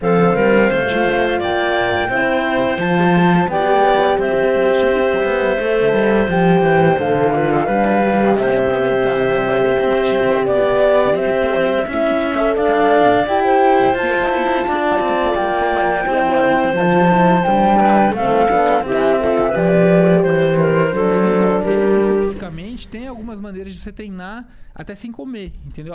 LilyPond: <<
  \new Staff \with { instrumentName = "flute" } { \time 4/4 \tempo 4 = 86 f''2 g''2 | a''4 g''4 e''2~ | e''4 g''4 f''2 | e''2. d''4 |
e''2 f''4 g''4 | a''2 g''2 | a''4 g''4 f''4 e''4 | d''4 c''2 ais'4 | }
  \new Staff \with { instrumentName = "clarinet" } { \time 4/4 a'8 ais'8 c''4 d''4 c''4~ | c''4 d''4 c''2~ | c''2~ c''8 b'16 a'16 b'4 | c''2. d''4 |
c''4 e''4 d''4~ d''16 c''8.~ | c''4 d''2 c''4~ | c''4. b'8 a'4 g'8 a'8 | b'4 c''8 ais'8 a'4 g'4 | }
  \new Staff \with { instrumentName = "horn" } { \time 4/4 c'4~ c'16 f'4.~ f'16 e'4 | f'4 g'2. | a'4 g'4 a'8 f'8 d'8 g'8~ | g'1~ |
g'4 e'8. a'4~ a'16 g'4 | f'2. e'4 | f'8 e'8 d'4 c'8 d'8 e'8 f'8 | g'2 d'2 | }
  \new Staff \with { instrumentName = "cello" } { \time 4/4 f8 g8 a4 ais4 c'4 | f4 b4 c'4. b8 | a8 g8 f8 e8 d4 g4 | c2 c'4 b4 |
c'4 cis'4 d'4 e'4 | f'8 e'8 d'8 c'8 ais4 c'4 | f4 g4 a8 b8 c'4 | f4 e4 fis4 g4 | }
>>